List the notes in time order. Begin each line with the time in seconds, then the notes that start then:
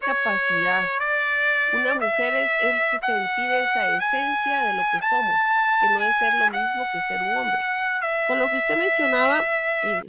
0.01 C#5
1.00 D5
2.00 E5
3.01 F#5
4.00 G#5
5.00 A5
5.99 G#5
6.53 F#5
8.01 E5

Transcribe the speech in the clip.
capacidad Una mujer es el sentir esa esencia de lo que somos, que no es ser lo mismo que ser un hombre. Con lo que usted mencionaba, eh,